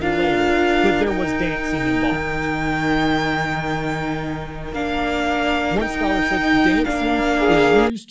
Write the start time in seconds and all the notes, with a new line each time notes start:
0.00 D4 F4 A#4 F5
1.06 D#4 G5
2.11 D#3
4.72 A#3 D4 F5
5.80 D#4 G5
6.84 A#3 D4 F5
7.39 G#4